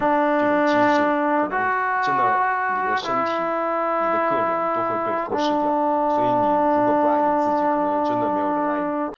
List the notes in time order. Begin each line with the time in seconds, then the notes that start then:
0.00 D4
1.50 F#4
3.03 E4
5.32 D4